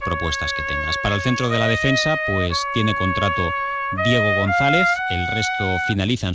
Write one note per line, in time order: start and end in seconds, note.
0.00 1.49 C#5
1.49 2.48 D#5
2.50 3.96 C#5
3.96 4.46 D#5
4.46 4.95 F5
4.95 5.94 F#5